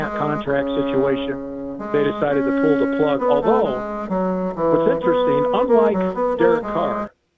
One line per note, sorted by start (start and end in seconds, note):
0.00 0.43 G#3
0.46 1.78 C#3
1.78 2.23 G#3
2.29 3.18 C#4
3.18 3.41 B3
3.41 3.63 A3
3.63 4.08 G#3
4.08 4.54 F#3
4.55 5.00 E3
5.00 5.67 B3
5.67 5.90 A#3
5.92 6.14 F#3
6.14 6.36 B3
6.38 6.61 A#3
6.62 7.07 G#3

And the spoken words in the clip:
contract situation. They decided to pull the plug. Although, what's interesting, unlike Derek Carr